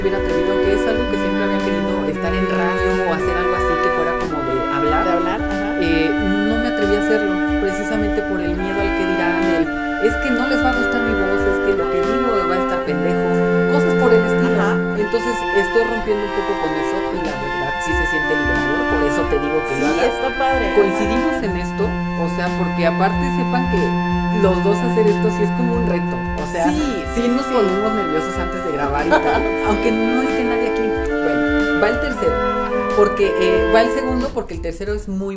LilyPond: <<
  \new Staff \with { instrumentName = "oboe" } { \time 4/4 \tempo 4 = 56 b'2 cis''4 d''4 | e''4 fis''2. | g''4 f''2 e''4 | f''2 a''4 ais''4 |
a''2 g''2 | a''1~ | a''4 e''2 g''4~ | g''4 f''4 e''8 d''8 c''4 | }
  \new Staff \with { instrumentName = "viola" } { \time 4/4 fis'4 b'4 ais'4 b'4 | a'1~ | a'2 g'2 | a'2 c''2~ |
c''4 d''2 c''4~ | c''1~ | c''2. a'4~ | a'2 b'4 a'4 | }
  \new Staff \with { instrumentName = "cello" } { \time 4/4 d'2 fis'2 | e'4 d'2. | e'4 d'2 c'4~ | c'2 f'4 g'4 |
f'2. e'4 | f'1~ | f'4 g'2 e'4~ | e'4 d'4 b4 e'4 | }
  \new Staff \with { instrumentName = "cello" } { \time 4/4 b4 g4 fis4 b4 | cis'4 d'2. | cis'4 d'4 b4 c'4 | f2 f'4 e'4 |
f'4 d'4 ais4 c'4 | f1~ | f4 c'2 cis'4~ | cis'4 d'4 gis4 a4 | }
>>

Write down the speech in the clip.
hubiera atrevido, aunque es algo que siempre había querido estar en radio o hacer algo así que fuera como de hablar. De hablar, ajá. Eh, no me atreví a hacerlo, precisamente por el miedo al que dirán, el es que no les va a gustar mi voz, es que lo que digo va a estar pendejo, cosas por el estilo. Entonces estoy rompiendo un poco con eso y la verdad sí se siente liberador, por eso te digo que lo hagas. Sí, está padre. Coincidimos en esto, o sea, porque aparte sepan que los dos hacer esto sí es como un reto. O sea, sí, sí, nos ponemos nerviosos antes de grabar y tal, aunque no esté nadie aquí. Bueno, va el tercero. Porque eh, va el segundo, porque el tercero es muy,